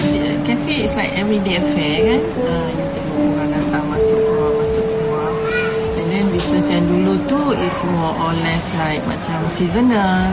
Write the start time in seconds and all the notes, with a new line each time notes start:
0.00 D4
0.80 C#4
1.59 D4
1.94 A3
2.36 B3
2.74 C#4
3.14 D4
3.93 A3
6.44 D4
7.20 C#4